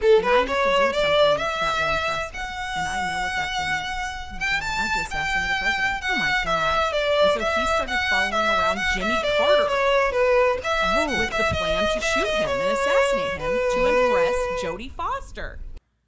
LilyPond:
\new Staff \with { instrumentName = "violin" } { \time 4/4 \tempo 4 = 130 a'8 b'8 cis''4 d''4 e''4~ | e''4 fis''2.~ | fis''4. g''8 a''4 g''4~ | g''4 fis''4 e''4 d''4 |
e''4 fis''4 e''4 fis''8 e''8 | d''4 cis''4 b'4 e''4 | fis''8 e''8 dis''4 e''8 dis''8 cis''4~ | cis''4 b'2. | }